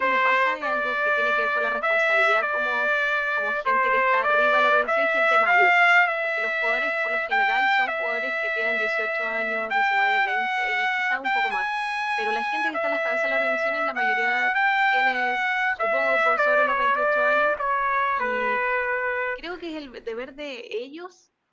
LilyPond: \new Staff \with { instrumentName = "trumpet" } { \time 4/4 \tempo 4 = 99 c''4 d''2 e''4 | d''2 c''4 d''4 | e''4 f''4 e''2 | g''4 e''2. |
g''4 fis''4. g''8 gis''4~ | gis''4 e''2 fis''4 | g''4 fis''4 e''4 d''8 cis''8 | d''4 cis''4 b'2 | }